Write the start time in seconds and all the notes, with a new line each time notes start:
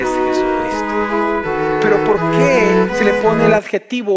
0.00 B3 D#4 F#4 B4
0.38 A#3
0.70 G#3 G#4
1.08 E4
1.42 D#3 F#4 A4
2.16 E3 E4 G#4
2.52 F#3 A4
2.86 G#3 B3 B4
3.23 E3 G#3 G#4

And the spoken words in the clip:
es Jesucristo. Pero ¿por qué se le pone el adjetivo